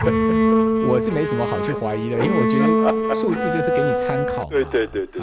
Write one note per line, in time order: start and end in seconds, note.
0.01 1.09 A3
1.09 2.20 G#3
2.22 3.33 A3
3.34 4.43 B3